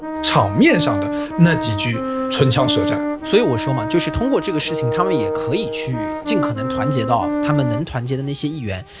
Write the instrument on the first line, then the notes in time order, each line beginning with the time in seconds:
bassoon
0.00 D#4
0.66 D4
1.28 D#4
1.91 C4
2.54 D4
3.20 D#4
4.64 D#3
5.91 D#4
6.23 D4
6.54 C4
7.18 D4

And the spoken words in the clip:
场面上的那几句唇枪舌战。所以我说嘛，就是通过这个事情，他们也可以去尽可能团结到他们能团结的那些议员，